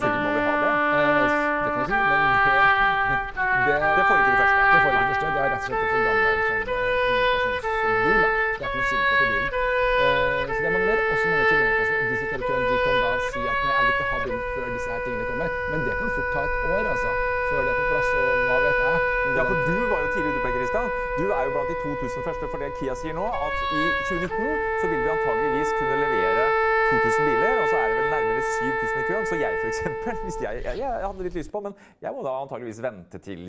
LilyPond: \new Staff \with { instrumentName = "oboe" } { \time 4/4 \tempo 4 = 63 d'2 g'4. fis'8 | g'2 a'4 b'4 | a'4 cis''4 b'4 a'4~ | a'4 b'4 cis''4 b'4~ |
b'1~ | b'1~ | b'8 cis''4 a'2~ a'8~ | a'1 | }